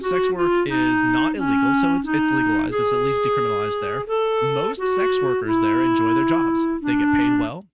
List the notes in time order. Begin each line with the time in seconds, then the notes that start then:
0.00 F#4
0.34 F4
0.67 D#4
1.35 C#4
2.03 D#4
2.69 G#4
4.07 A4
4.77 F#4
5.44 E4
6.80 D4